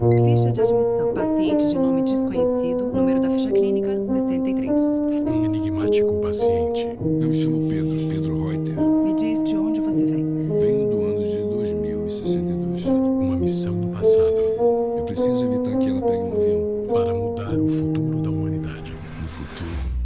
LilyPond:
\new Staff \with { instrumentName = "tuba" } { \time 4/4 \tempo 4 = 103 ais,4 ais4 dis'8 d'8 c'4 | b4 c'4 g4 c'4 | d'4 dis'4 gis4 ais4 | dis2. dis'4~ |
dis'4 dis4 gis2~ | gis4 f4 c'4 f4 | a4 ais4 b4 c'8 ais8 | gis4 ais4 dis2 | }